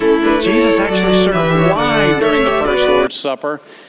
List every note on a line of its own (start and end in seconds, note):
0.00 0.87 A3
0.00 0.21 C#4
0.00 0.42 E4
0.00 0.22 A4
0.21 0.42 D4
0.21 0.44 B4
0.42 0.86 E4
0.42 1.30 A4
0.42 0.88 C#5
0.87 1.31 F#3
0.87 1.33 F#4
0.87 1.32 D5
1.32 1.75 E3
1.32 1.77 G4
1.32 1.54 B4
1.32 1.76 E5
1.56 1.75 C#5
1.75 2.19 D3
1.75 2.44 A4
1.75 2.19 D5
1.75 2.21 F#5
2.20 2.64 A3
2.20 2.64 C#5
2.20 2.65 E5
2.44 2.65 G4
2.65 3.07 B3
2.65 3.07 F#4
2.65 3.07 B4
2.65 3.07 D5